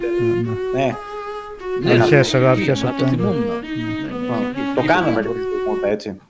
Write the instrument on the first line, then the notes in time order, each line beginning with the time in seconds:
viola
0.00 F4
0.44 F#4
0.90 G#4
1.60 F#4
1.82 F4
2.25 D#4
2.72 C#4
3.19 A#3
3.63 D#4
4.10 B3
4.54 C#4
4.76 D#4
4.98 E4
5.23 F#4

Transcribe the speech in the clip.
Ε, ναι. Ναι, Ναι, Αρχές, έχει βγει, αρχές μα Το Σεπτέμβρη. θυμόμουν. Ναι. Ναι, ναι, Α, έχει βγει, έχει το βγει κάναμε πολύ, review του Mortal έτσι.